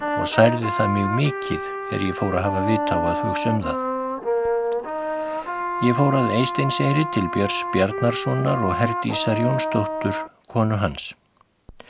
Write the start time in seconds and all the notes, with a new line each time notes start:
0.00 D4
0.31 D#4
0.62 F4
1.23 G4
2.42 D4
3.61 C4
4.23 A#3
4.85 D#4
5.45 F4
7.89 G4
8.46 F4
9.12 D#4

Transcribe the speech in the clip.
og særði það mjög mikið er ég fór að hafa vita á að hugsa um það. Ég fór að Eisteinseyri til Björns Bjarnarssonar og Herdísar Jónsdóttur, konu hans.